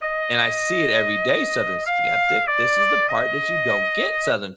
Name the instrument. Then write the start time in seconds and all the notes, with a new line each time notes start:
trumpet
0.01 D#5
1.86 F5
2.47 D5
3.08 D#5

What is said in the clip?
And I see it every day, Southern Skeptic. This is the part that you don't get, Southern